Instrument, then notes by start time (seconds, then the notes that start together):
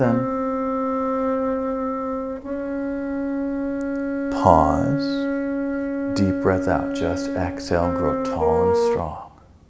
bassoon
0.00 C4
2.43 C#4
7.79 C4
8.38 A#3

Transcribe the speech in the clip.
in. Pause. Deep breath out. Just exhale. Grow tall and strong.